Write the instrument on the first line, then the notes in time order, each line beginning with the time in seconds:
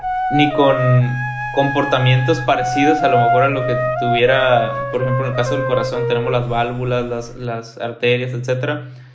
flute
0.00 F#5
0.50 D#5
1.00 G#5
2.50 F#5
2.99 F5
3.48 D#5
3.95 F5
4.23 D#5
4.47 C#5
4.98 C5
5.22 C#5
5.32 D#5
5.45 C5
5.91 A#4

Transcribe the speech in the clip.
ni con comportamientos parecidos a lo mejor a lo que tuviera, por ejemplo, en el caso del corazón, tenemos las válvulas, las, las arterias, etcétera.